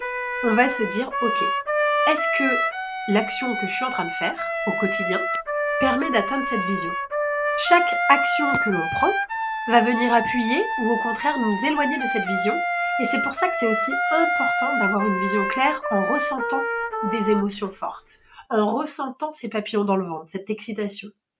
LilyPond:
\new Staff \with { instrumentName = "trumpet" } { \time 4/4 \tempo 4 = 110 b'2 cis''4 d''4 | e''4 fis''2. | e''2 d''4 cis''4~ | cis''4 d''4 f''2 |
g''4 a''2.~ | a''8 ais''4 a''8 g''8 f''4.~ | f''8 e''4 f''2 c''8~ | c''4 d''4 ais'4 a'4 | }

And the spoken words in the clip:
on va se dire, ok, est-ce que l'action que je suis en train de faire au quotidien permet d'atteindre cette vision? Chaque action que l'on prend va venir appuyer ou au contraire nous éloigner de cette vision. Et c'est pour ça que c'est aussi important d'avoir une vision claire en ressentant des émotions fortes, en ressentant ces papillons dans le ventre, cette excitation.